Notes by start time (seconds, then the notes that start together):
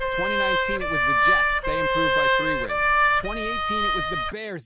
0.00 C5
0.79 D5
1.63 C5
2.68 D5
3.23 D#5